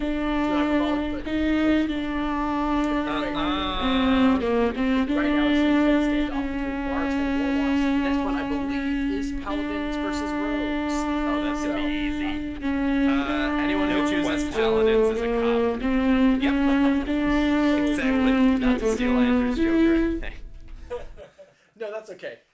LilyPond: \new Staff \with { instrumentName = "viola" } { \time 4/4 \tempo 4 = 95 d'2 dis'4 d'4~ | d'2 c'4 ais8 c'8 | d'2 cis'2~ | cis'2. d'4~ |
d'1 | cis'4 d'2 a4 | ais4 c'4 cis'4 d'4~ | d'8 c'4 b16 a16 b4 e'4 | }